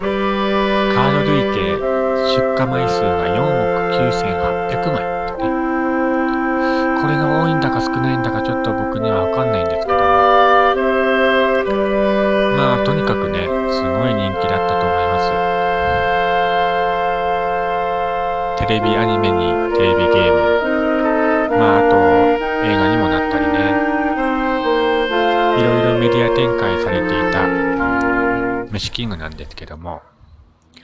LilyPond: <<
  \new Staff \with { instrumentName = "flute" } { \time 4/4 \tempo 4 = 67 d''2 e''4 f''4~ | f''2 g''2~ | g''2 e''4 f''4 | e''4 d''2 e''4 |
f''1~ | f''2 d''4 dis''4 | f''4 g''2. | f''8 dis''8 cis''4 c''8 ais'4. | }
  \new Staff \with { instrumentName = "oboe" } { \time 4/4 b'2 c''2~ | c''1~ | c''2. d''4 | c''4 b'2 c''4~ |
c''1~ | c''2 ais'4. a'8 | ais'2. c''4~ | c''4. ais'8 a'4 f'4 | }
  \new Staff \with { instrumentName = "clarinet" } { \time 4/4 g'2. a'4~ | a'2 e'2~ | e'2 a'4 g'4~ | g'1 |
a'1~ | a'4 f'2 dis'4 | d'4 dis'2. | f'2 dis'8 cis'4. | }
  \new Staff \with { instrumentName = "bassoon" } { \time 4/4 g2 c'4 f4~ | f2 c'2~ | c'2. b4 | c'4 g2 c'4 |
f1~ | f4 a4 ais4 c'4 | ais4 dis'4 d'4 c'8 ais8 | a4 ais4 f4 ais,4 | }
>>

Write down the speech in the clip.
カード累計出荷枚数が4億9800枚ってね。これが多いんだか少ないんだかちょっと僕にはわかんないんですけども。まあとにかくね、すごい人気だったと思います。テレビアニメにテレビゲーム。まああと映画にもなったりね。いろいろメディア展開されていた虫キングなんですけども。